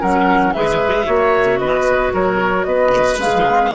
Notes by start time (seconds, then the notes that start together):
0.00 F#3 C#4 A#4 F#5
0.53 G#3 G#4 B4 E5
1.05 A#3 F#4 C#5
1.58 B3 B4 D#5
2.13 F#3 A#4 C#5
2.64 B3 B4 D#5
3.17 G#3 G#4 F5